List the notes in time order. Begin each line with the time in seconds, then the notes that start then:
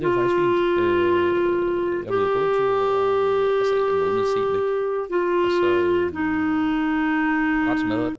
0.00 F4
2.08 G4
5.09 F4
6.12 D#4